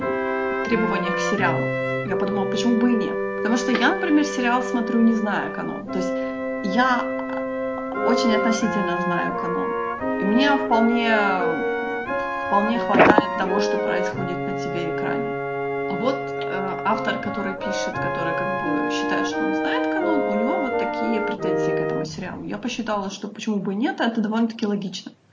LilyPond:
<<
  \new Staff \with { instrumentName = "trumpet" } { \time 4/4 \tempo 4 = 87 c''4. d''8 e''4 d''4~ | d''1~ | d''8 e''2. f''8~ | f''8 gis''4 cis''4 dis''4 f''8~ |
f''8 fis''4 gis''4 ais''4 gis''8 | fis''8 f''2.~ f''8~ | f''4. fis''8 gis''2 | g''4 f''2 dis''4 | }
  \new Staff \with { instrumentName = "horn" } { \time 4/4 g'4 a'8 b'8 c''4 b'4~ | b'1~ | b'8 c''2.~ c''8~ | c''4. ais'4 gis'4.~ |
gis'8 ais'4 cis''2 c''8~ | c''8 gis'2.~ gis'8~ | gis'4 cis''8 c''8 cis''4 ais'4~ | ais'4 c''4 ais'8 gis'8 g'4 | }
  \new Staff \with { instrumentName = "trombone" } { \time 4/4 e'4 f'4 g'2~ | g'1~ | g'2.~ g'8 c'8~ | c'8 f'2 dis'4 cis'8~ |
cis'4. f'4 fis'8 f'8 dis'8~ | dis'8 cis'2.~ cis'8~ | cis'8 c'8 cis'8 dis'8 f'2 | dis'2 d'4 ais4 | }
  \new Staff \with { instrumentName = "tuba" } { \time 4/4 c'4 f4 c4 g4~ | g1~ | g8 c'2. gis8 | g8 f4 ais4 c'4 cis'8~ |
cis'8 ais4 cis'4 fis4 gis8~ | gis8 cis2.~ cis8~ | cis4 cis'4 cis4 d'4 | dis'4 gis4 ais4 dis4 | }
>>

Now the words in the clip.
требованиях к сериалу я подумала, почему бы и нет. Потому что я, например, сериал смотрю, не зная канон. То есть я очень относительно знаю канон. И мне вполне, вполне хватает того, что происходит на ТВ-экране. А вот э, автор, который пишет, который как бы считает, что он знает канон, у него вот такие претензии к этому сериалу. Я посчитала, что почему бы нет, это довольно-таки логично.